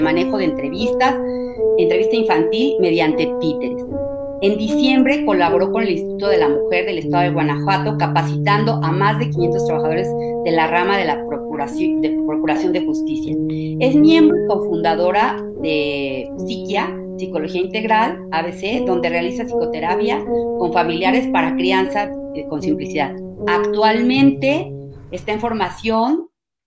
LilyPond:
\new Staff \with { instrumentName = "tuba" } { \time 4/4 \tempo 4 = 77 c'4 b4 a2 | b4 cis'4 d'4 g4 | a4 d2. | ais2. dis'4~ |
dis'4 dis4 gis2 | cis'4 fis2. | b4 ais8 gis8 ais4 c'4 | cis'4 fis4 gis4 cis4 | }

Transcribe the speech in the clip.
manejo de entrevistas, entrevista infantil mediante títeres. En diciembre colaboró con el Instituto de la Mujer del Estado de Guanajuato, capacitando a más de 500 trabajadores de la rama de la Procuración de, Justicia. Es miembro y cofundadora de Psiquia, Psicología Integral, ABC, donde realiza psicoterapia con familiares para crianza eh, con simplicidad. Actualmente está en formación